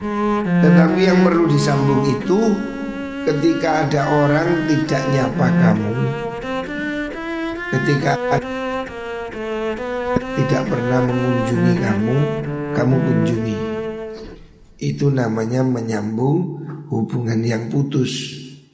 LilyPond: \new Staff \with { instrumentName = "cello" } { \time 4/4 \tempo 4 = 135 gis4 f4 fis4 gis4~ | gis4 cis'2.~ | cis'4 d'4 dis'4 c'4 | f4 ais4. c'8 d'4 |
e'4 f'4 b4 c'4 | ais4 a4 b4 c'4 | b4 c'4 f8 g8 a4 | d4 e4 a2 | }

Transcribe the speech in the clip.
Tetapi yang perlu disambung itu ketika ada orang tidak nyapa kamu. Ketika tidak pernah mengunjungi kamu, kamu kunjungi. Itu namanya menyambung hubungan yang putus.